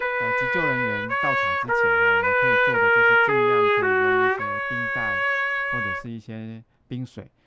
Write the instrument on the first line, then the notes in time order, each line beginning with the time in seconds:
trumpet
0.00 B4
1.09 C#5
1.68 A#4
2.23 B4
2.73 A#4
3.28 G#4
3.82 F#4
4.38 C#5